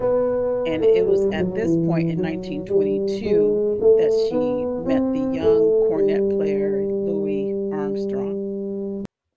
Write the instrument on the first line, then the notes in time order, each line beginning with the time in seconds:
tuba
0.00 B3
0.80 A3
1.06 G3
1.38 F#3
1.63 E3
2.16 F#3
2.68 G3
3.24 G#3
3.80 A3
4.30 B3
4.85 C4
5.42 A3
5.94 G3